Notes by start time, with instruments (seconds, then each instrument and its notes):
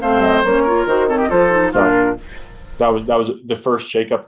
0.00 bassoon A3, clarinet C4, oboe C5, flute F5
0.21 flute D#5
0.43 bassoon A#3, clarinet C#4, flute C#5
0.63 clarinet F4, oboe A#4
0.86 bassoon D#3, clarinet F#4, flute C5
1.08 clarinet C4, oboe A4, flute C#5
1.17 oboe G4, flute D#5
1.29 bassoon F3, clarinet F4, oboe A4, flute C5
1.50 clarinet D#4
1.72 bassoon A#2, clarinet D4, oboe F4, flute A#4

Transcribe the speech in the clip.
Um, so that was that was the first shakeup.